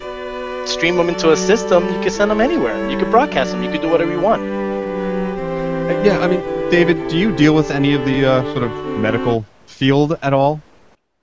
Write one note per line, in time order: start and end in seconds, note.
0.00 1.06 B3
0.00 2.13 F#4
0.00 1.06 B4
0.00 2.13 D5
1.06 1.60 F#3
1.06 4.27 A4
1.60 2.13 G3
2.14 2.68 A3
2.14 3.20 E4
2.14 3.21 C#5
2.71 3.24 G3
3.20 3.76 F#3
3.20 5.35 D4
3.20 4.28 D5
3.76 4.28 D3
4.27 4.82 G3
4.27 8.55 G4
4.27 5.36 B4
4.85 5.37 F#3
5.35 6.43 E3
5.35 5.88 C4
5.35 6.42 C5
5.88 6.42 D4
6.42 6.96 D3
6.42 7.51 E4
6.42 6.95 B4
6.96 7.49 C3
6.96 9.35 A4
7.49 9.35 D3
7.49 8.84 D4
8.55 9.35 F#4
8.84 9.35 C4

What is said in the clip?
stream them into a system, you could send them anywhere. You could broadcast them. You could do whatever you want. Uh, yeah, I mean, David, do you deal with any of the uh, sort of medical field at all?